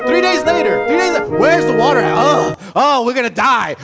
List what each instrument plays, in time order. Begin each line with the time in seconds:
0.00 trombone B3, tuba B3, horn F#4, trumpet D#5
0.25 trombone D#4
0.44 tuba G#3, horn B4, trumpet F5
0.83 tuba A#3, trombone D4, horn A#4
1.09 horn G#4
1.27 tuba D#3, trombone A#3, horn F#4, trumpet D#5